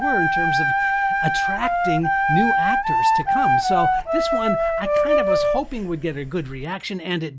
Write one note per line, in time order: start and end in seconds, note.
0.00 1.60 G5
1.60 2.00 F5
2.02 2.83 G5
2.83 3.23 A5
3.26 3.61 G5
3.61 4.02 F#5
4.05 4.83 E5
4.83 5.64 D5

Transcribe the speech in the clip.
were in terms of attracting new actors to come. So this one, I kind of was hoping would get a good reaction, and it